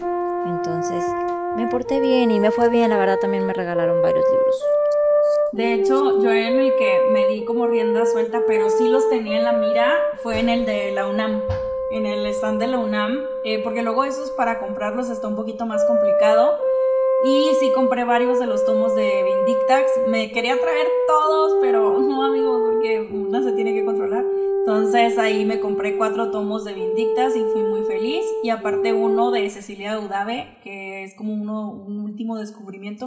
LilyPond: \new Staff \with { instrumentName = "horn" } { \time 4/4 \tempo 4 = 65 f'2 ais'2 | c''4 d''4 g'4 c''4 | ais'4 a'4 d''4 c''4~ | c''1~ |
c''4 d''4 c''4. b'8 | c''2 b'4 g'4 | a'4 g'2.~ | g'4 a'2 g'4 | }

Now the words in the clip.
Entonces, me porté bien y me fue bien, la verdad también me regalaron varios libros. De hecho, yo en el que me di como rienda suelta, pero sí los tenía en la mira, fue en el de la UNAM, en el stand de la UNAM, eh, porque luego esos para comprarlos está un poquito más complicado. Y sí compré varios de los tomos de Vindictax. Me quería traer todos, pero no, amigos, porque una se tiene que controlar. Entonces ahí me compré cuatro tomos de Vindictas y fui muy feliz. Y aparte uno de Cecilia Udave, que es como uno, un último descubrimiento.